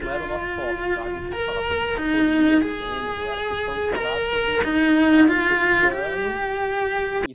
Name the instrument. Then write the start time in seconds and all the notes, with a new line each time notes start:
cello
0.02 F4
1.32 A#4
1.97 D#4
2.61 G#4
3.95 A#4
4.63 D#4
5.27 F4
5.91 G4